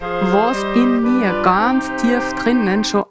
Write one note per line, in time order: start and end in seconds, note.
0.00 0.51 F3
0.00 0.52 G#4
0.00 1.02 C5
0.00 0.49 F5
0.49 1.01 G3
0.49 1.25 G4
0.49 1.00 D#5
1.02 1.53 G2
1.02 1.49 B4
1.02 1.54 D5
1.25 1.50 F4
1.49 3.02 C3
1.49 3.02 D#4
1.49 3.02 G4
1.49 3.02 C5